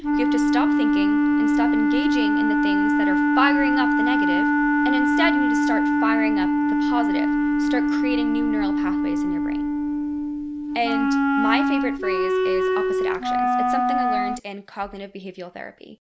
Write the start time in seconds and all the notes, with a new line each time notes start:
0.00 D4
10.81 C#4
11.99 F#4
13.19 B3